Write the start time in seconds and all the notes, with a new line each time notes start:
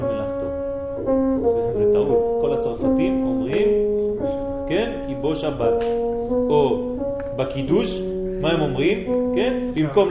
0.00 C#4
1.05 C4
1.42 A#3
1.73 G#3
2.09 A#3
2.81 C4
3.48 G#3
4.19 C#4
5.60 A#3
6.28 B3
6.97 C#4
7.67 F#3
9.06 B3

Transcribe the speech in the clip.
מלאכתו. זה, זה טעות. כל הצרפתים אומרים. כן, כי בו שבת. או בקידוש, מה הם אומרים? כן? במקום